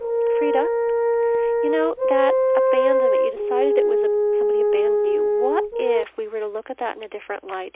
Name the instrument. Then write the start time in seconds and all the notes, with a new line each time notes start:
horn
0.00 A#4
1.97 C5
3.35 G#4
5.72 A#4